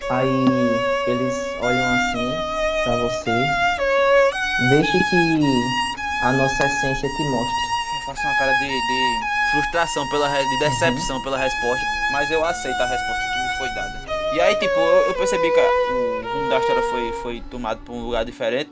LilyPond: \new Staff \with { instrumentName = "violin" } { \time 4/4 \tempo 4 = 111 cis''2. f''4 | dis''2 f''4 cis''4 | fis''4 gis''4 ais''4 gis''4~ | gis''4 ais''2 gis''4 |
ais''4 gis''4 ais''2~ | ais''4 gis''2 fis''4~ | fis''2 dis''4 cis''4 | b'2 ais'2 | }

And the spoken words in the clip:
Aí eles olham assim pra você. Deixe que a nossa essência te mostre. Eu faço uma cara de, de frustração, pela, de decepção pela resposta, mas eu aceito a resposta que me foi dada. E aí, tipo, eu, eu percebi que a- o rumo da história foi, foi tomado por um lugar diferente.